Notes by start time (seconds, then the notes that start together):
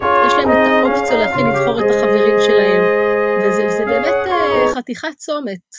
0.00 C#4 F4 G#4 C#5
0.44 C4 D#4 D#5
0.84 C#4 F5
1.08 D#4
1.32 C#3 F4 C#5
1.53 G4
1.77 G#3 G#4 C5 D#5
3.86 C#4 C#5 F5
4.05 F#5
4.29 F4 G#4 C#5
4.50 B3 D#4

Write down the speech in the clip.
יש להם את האופציה להתחיל לבחור את החברים שלהם, וזה, וזה באמת אה, חתיכת צומת